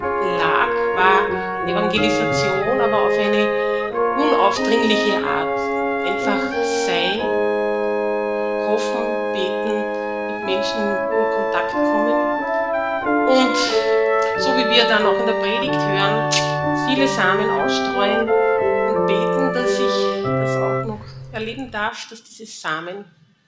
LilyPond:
<<
  \new Staff \with { instrumentName = "trumpet" } { \time 4/4 \tempo 4 = 92 cis''2. f''4 | dis''2 cis''4 dis''4 | f''2 g''4 gis''4~ | gis''1~ |
gis''4 a''2~ a''8 g''8 | f''4 e''4 a''4 ais''4 | a''2 ais''4 g''4 | f''8 e''8 d''2 e''4 | }
  \new Staff \with { instrumentName = "horn" } { \time 4/4 gis'4 ais'4. c''8 cis''4 | c''2 ais'4 gis'4~ | gis'2 ais'4 c''4~ | c''1 |
cis''2 d''4 e''4 | a'8 b'8 cis''4 d''2~ | d''2. e''8 d''8 | c''2 b'4 c''4 | }
  \new Staff \with { instrumentName = "trombone" } { \time 4/4 f'2 fis'4 gis'4~ | gis'2 f'4 dis'4 | cis'2. dis'4~ | dis'1 |
e'2 f'4 e'4 | f'4 a'2 g'4 | fis'2 g'2 | a'2 g'2 | }
  \new Staff \with { instrumentName = "tuba" } { \time 4/4 cis'4 ais8 gis8 fis8 f8 dis8 cis8 | gis2 ais4 c'4 | cis'4. c'8 ais4 gis4~ | gis1 |
cis'4 a4 d'4 cis'4 | d'4 a4 fis4 g4 | d4. d'8 g4 c'8 b8 | a8 g8 f4 g4 c4 | }
>>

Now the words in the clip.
lag, war Evangelisation, aber auf eine unaufdringliche Art. Einfach sein, hoffen, beten, mit Menschen in Kontakt kommen. Und so wie wir dann auch in der Predigt hören, viele Samen ausstreuen und beten, dass ich das auch noch erleben darf, dass diese Samen